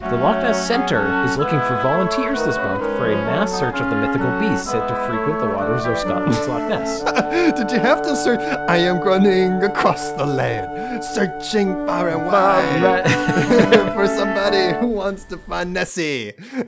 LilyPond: <<
  \new Staff \with { instrumentName = "flute" } { \time 4/4 \tempo 4 = 129 fis'4. gis'8 a'4 b'4 | cis''4 b'2 a'4 | gis'4 a'4 b'4 cis''4 | d''2 e''4 fis''4~ |
fis''1~ | fis''1~ | fis''4. e''8 fis''2~ | fis''4 e''2 fis''4 | }
  \new Staff \with { instrumentName = "oboe" } { \time 4/4 cis'2 fis'4 e'4~ | e'4 fis'4 cis'4. dis'8 | f'4 fis'4 e'2 | fis'8 g'8 a'2.~ |
a'1~ | a'1~ | a'2. cis''4 | fis'4 b'4 a'2 | }
  \new Staff \with { instrumentName = "clarinet" } { \time 4/4 a4. b8 cis'4 b4 | a2 gis4 a8 b8 | cis'2 b4 a4~ | a4 d'4. cis'8 d'4~ |
d'1~ | d'1~ | d'2. cis'4 | d'2 cis'4 a4 | }
  \new Staff \with { instrumentName = "bassoon" } { \time 4/4 fis2. gis4 | a4 dis8 cis8 dis8 f8 fis4 | cis4 fis4 gis4 a4 | d8 e8 fis8 d8 a4 d4~ |
d1~ | d1~ | d4 d'4. cis'8 b8 ais8 | b8 a8 g4 a4 d4 | }
>>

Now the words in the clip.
The Loch Ness Center is looking for volunteers this month for a mass search of the mythical beast said to frequent the waters of Scotland's Loch Ness. Did you have to search? I am running across the land, searching far and wide for somebody who wants to find Nessie.